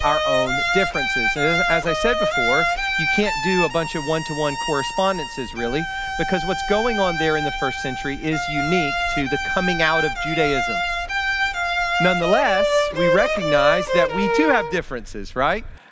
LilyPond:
\new Staff \with { instrumentName = "violin" } { \time 4/4 \tempo 4 = 130 dis''4 f''4 g''4 f''4 | dis''4 f''4 g''4 a''4 | ais''1 | g''1~ |
g''2 f''2 | g''2 f''2 | g''4 f''4. dis''8 d''4 | c''8 d''16 dis''16 d''4 c''8 ais'4. | }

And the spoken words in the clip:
our own differences. As, as, I said before, you can't do a bunch of one to one correspondences really, because what's going on there in the first century is unique to the coming out of Judaism. Nonetheless, we recognize that we too have differences, right?